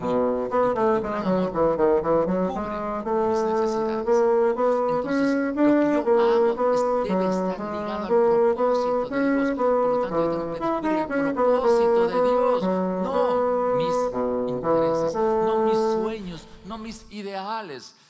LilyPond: \new Staff \with { instrumentName = "bassoon" } { \time 4/4 \tempo 4 = 119 b,4 b8 a8 gis8 fis8 e8 dis8 | e8 fis8 gis4 a2 | ais4 b4 cis'4 d'4 | ais4 b4 fis4 gis4 |
ais4 b4 cis'4 b4 | e4 e'8 dis'8 cis'8 b8 ais4 | b4 fis4 b2 | b,4 e4 a2 | }